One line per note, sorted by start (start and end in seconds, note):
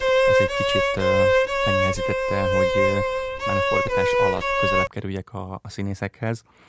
0.00 0.48 C5
0.48 0.97 C#5
0.99 1.46 C5
1.46 1.95 C#5
1.95 3.39 C5
3.39 3.88 C#5
3.88 4.36 B4
4.41 4.87 C#5